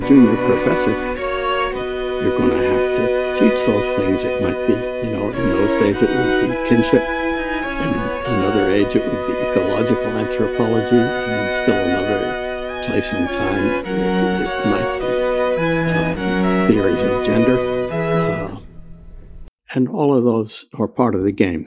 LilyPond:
<<
  \new Staff \with { instrumentName = "violin" } { \time 4/4 \tempo 4 = 104 b'2 cis''4 dis''4~ | dis''1~ | dis''4~ dis''16 cis''4 fis''4 gis''8.~ | gis''2~ gis''16 fis''4 dis''8.~ |
dis''2~ dis''16 fis''4.~ fis''16~ | fis''2 gis''2 | fis''2 dis''4 gis''4 | fis''8 e''8 dis''2 e''4 | }
  \new Staff \with { instrumentName = "violin" } { \time 4/4 fis'2 cis''4 b'4~ | b'1~ | b'4~ b'16 ais'4 b'4.~ b'16~ | b'4~ b'16 cis''2 b'8.~ |
b'2~ b'16 dis''4.~ dis''16~ | dis''2. cis''8 b'8 | ais'4 cis''4 b'2 | ais'4 b'2. | }
  \new Staff \with { instrumentName = "viola" } { \time 4/4 d'2 fis'2~ | fis'1~ | fis'4~ fis'16 e'4 fis'4 e'8.~ | e'2~ e'16 fis'4.~ fis'16~ |
fis'1~ | fis'2. f'4 | cis'4 fis'2 e'8 dis'8 | cis'4 fis'2 gis'4 | }
  \new Staff \with { instrumentName = "cello" } { \time 4/4 b,4 b4 ais4 b4~ | b1~ | b4~ b16 cis'4 dis'4 e'8.~ | e'8. dis'8 cis'8 b8 ais4 b8.~ |
b1~ | b2. cis'4 | fis4 ais4 b4 e4 | fis4 b4 b,4 e4 | }
>>